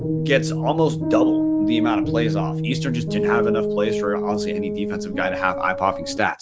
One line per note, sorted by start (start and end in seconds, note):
0.00 1.00 D#3
1.00 2.04 D#4
2.04 3.07 D#3
3.07 5.13 G#3
5.13 6.16 C#4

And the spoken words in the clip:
gets almost double the amount of plays off. Eastern just didn't have enough plays for honestly any defensive guy to have eye popping stats.